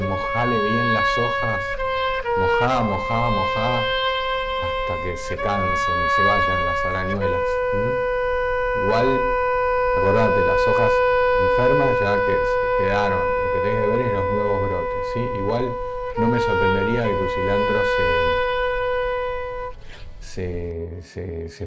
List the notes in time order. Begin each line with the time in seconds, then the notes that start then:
0.00 C#5
1.77 C5
2.23 A#4
2.69 C5
5.36 C#5
7.19 B4
16.14 A#4
17.02 B4